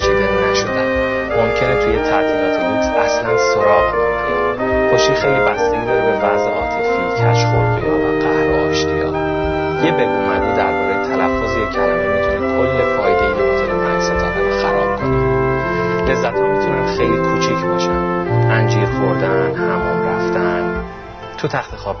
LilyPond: <<
  \new Staff \with { instrumentName = "trumpet" } { \time 4/4 \tempo 4 = 92 d''4 dis''4 f''4 g''4~ | g''4 f''8 dis''8 d''4 dis''4 | f''8 g''16 gis''16 g''8 f''2~ f''8 | dis''2 g''2 |
f''4 e''4 d''4 e''4 | f''8 e''8 d''2 c''4~ | c''4 b'4 c''4 a'4 | g'2 f'2 | }
  \new Staff \with { instrumentName = "horn" } { \time 4/4 b'4 c''4 d''4 dis''4~ | dis''8 d''8 c''4 ais'8 gis'8 g'4 | c''8 ais'4 c''8 ais'4. gis'8 | g'1~ |
g'2 d''4 c''4~ | c''2 b'4 g'4 | a'4 g'2 f'4~ | f'4 e'4 f'2 | }
  \new Staff \with { instrumentName = "trombone" } { \time 4/4 g'2 gis'4 ais'4 | dis'4 f'2 dis'4~ | dis'8 d'8 dis'4. c'8 d'4 | ais2 dis'4 d'4~ |
d'4 c'4 g'2 | f'8 g'8 a'4 g'8 f'8 e'4~ | e'4 d'4 c'2 | d'4 c'8 ais8 a2 | }
  \new Staff \with { instrumentName = "tuba" } { \time 4/4 g4 c'4 ais8 gis8 dis'8 d'8 | c'8 ais8 a4 ais8 b8 c'8 ais8 | gis8 ais8 g8 gis8 ais4 ais,4 | dis2. b4~ |
b4 c'4 b4 c'8 b8 | a8 g8 f4 g4 c4 | f4 g8 f8 e4 f4 | ais,4 c4 f2 | }
>>